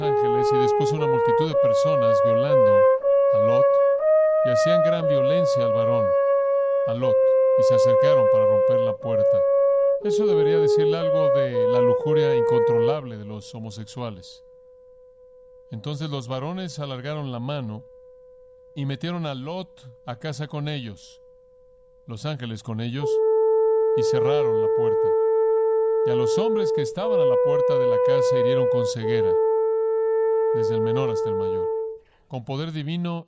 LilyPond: \new Staff \with { instrumentName = "horn" } { \time 4/4 \tempo 4 = 60 gis'4 ais'8 cis''4 c''8 cis''4 | dis''4 cis''2 c''4~ | c''4 cis''4 gis'4 cis''8 b'8 | ais'4 b'2.~ |
b'1~ | b'2. a'4~ | a'2. b'4~ | b'4 a'2. | }